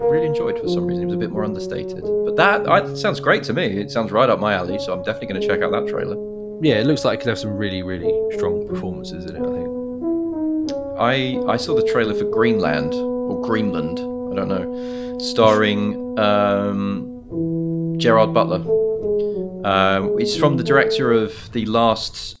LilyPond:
\new Staff \with { instrumentName = "tuba" } { \time 4/4 \tempo 4 = 90 ais4 f4 fis4 gis4 | cis2. cis'4 | gis2 cis'2 | a8 gis8 fis4 b4 e'8 dis'8 |
cis'4 b8 a8 gis8 a8 b4~ | b1~ | b2 e2 | a8 gis8 fis4 gis8 e8 a4 | }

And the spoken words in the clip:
really enjoyed for some reason. It was a bit more understated, but that I, sounds great to me. It sounds right up my alley, so I'm definitely going to check out that trailer. Yeah, it looks like it could have some really, really strong performances in it. I think. I I saw the trailer for Greenland or Greenland, I don't know, starring um, Gerard Butler. Um, it's from the director of the last